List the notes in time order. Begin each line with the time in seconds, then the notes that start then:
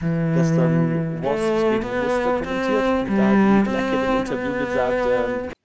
0.01 E3
1.24 A3
1.82 B3
2.44 C4
3.08 G3
3.65 C4
4.26 B3